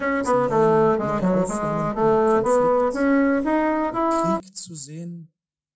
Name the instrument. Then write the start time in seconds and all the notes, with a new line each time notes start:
bassoon
0.00 C#4
0.24 B3
0.49 A3
0.98 G#3
1.21 F#3
1.48 G#3
1.94 A3
2.43 B3
2.93 C#4
3.44 D#4
3.93 E4